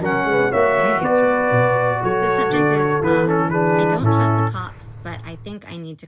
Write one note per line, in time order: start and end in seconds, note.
0.00 0.24 F#3
0.00 0.52 C#4
0.00 0.25 A#4
0.00 0.52 F#5
0.24 0.49 G#3
0.24 0.50 B4
0.50 1.01 A#3
0.50 3.02 F#4
0.50 1.00 C#5
0.50 1.02 E5
1.00 1.51 B3
1.00 2.00 B4
1.00 2.03 D5
1.51 2.01 B2
2.02 2.50 F#3
2.02 3.49 A4
2.02 2.52 C#5
2.50 3.00 D3
2.50 2.77 D5
2.77 3.02 C#5
3.01 4.01 E3
3.01 3.26 B3
3.01 3.28 B4
3.26 3.51 C#4
3.26 3.49 A4
3.49 4.02 D4
3.49 3.99 G#4
3.49 3.99 B4
4.01 4.51 A2
4.01 4.52 C#4
4.01 4.51 E4
4.01 4.54 A4